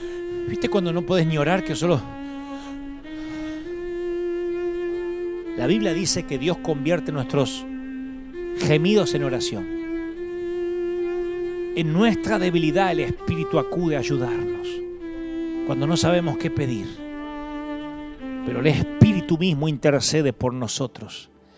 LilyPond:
\new Staff \with { instrumentName = "viola" } { \time 4/4 \tempo 4 = 99 f'2 dis'4 cis'4~ | cis'4 dis'4 f'2~ | f'4 e'4 c'2~ | c'4.~ c'16 f'2 e'16~ |
e'8. f'2. e'16~ | e'8. f'4 g'4 f'4~ f'16~ | f'8. e'2.~ e'16 | d'2 c'4 d'4 | }